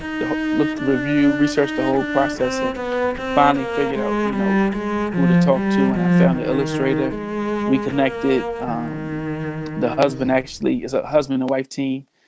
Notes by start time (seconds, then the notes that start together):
0.00 D#4
0.77 D4
1.55 D#4
1.96 D4
2.40 C4
2.75 B3
3.17 C4
3.55 A#3
3.94 G#3
4.32 G3
4.73 G#3
5.12 F3
5.55 G3
5.94 F3
6.32 D#3
7.10 G#3
7.91 A#3
8.67 D#3